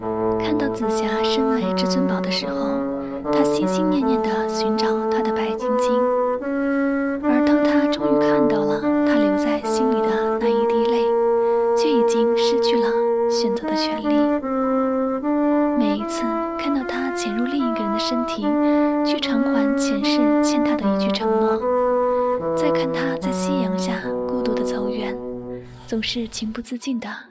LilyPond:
\new Staff \with { instrumentName = "bassoon" } { \time 4/4 \tempo 4 = 75 a,4 a4 fis4 cis4 | d8 fis8 a2 b4 | cis'4 d'4 d4 d'4 | a4 ais2.~ |
ais4 dis'8 d'8 c'4 d'4 | e'4 f'4 e'4 d'4 | cis'4 d'4 g8 a8 b4 | e4 fis4 b,2 | }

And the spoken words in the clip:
看到紫霞深爱至尊宝的时候，他心心念念地寻找他的白晶晶。而当他终于看到了他留在心里的那一滴泪，却已经失去了选择的权利。每一次看到他潜入另一个人的身体，去偿还前世欠他的一句承诺，再看他在夕阳下孤独的走远，总是情不自禁的